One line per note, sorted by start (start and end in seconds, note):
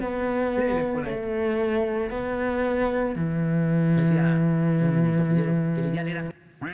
0.00 1.04 B3
1.04 2.10 A3
2.10 3.15 B3
3.15 6.31 E3